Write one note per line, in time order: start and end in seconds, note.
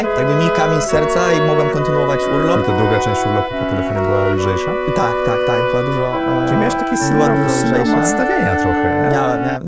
0.00 0.87 G#3
0.00 0.85 G#4
0.00 0.87 B4
0.00 1.74 E5
0.85 1.77 A#3
0.85 3.46 F#4
0.85 1.74 C#5
1.74 2.19 B3
1.74 3.93 B4
1.74 2.61 D#5
2.19 2.62 C#4
2.61 3.05 D#4
2.61 3.48 F#5
3.05 3.49 E4
3.49 3.94 C#4
3.49 4.36 F#4
3.49 4.36 E5
3.93 6.08 F#4
3.93 4.36 A#4
4.36 6.09 B3
4.36 6.96 B4
4.36 6.11 D5
6.08 7.82 E4
6.08 6.96 E4
6.08 7.86 G5
6.97 7.83 C#4
6.97 9.57 A4
7.82 9.12 D4
7.82 8.70 D4
7.82 9.57 F#5
8.73 9.57 D3
9.15 9.57 C#4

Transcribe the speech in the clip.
tak by mi kamień z serca i mogłem kontynuować urlop. Czyli ta druga część urlopu po telefonie była lżejsza? Tak, tak, tak, była dużo e, Czyli miałeś taki była syndrom, dużo syndrom lżejsza. odstawienia trochę, nie? Miałem, miałem.